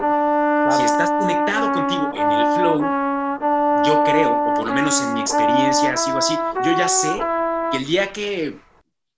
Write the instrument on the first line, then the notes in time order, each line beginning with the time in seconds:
trombone
0.00 D4
1.53 C#4
2.16 D4
2.80 C#4
3.40 D4
4.67 C#4
5.31 D4
5.93 E4
6.55 F#4
7.19 E4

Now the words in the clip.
¿no? Si estás conectado contigo en el flow, yo creo, o por lo menos en mi experiencia ha sido así, yo ya sé que el día que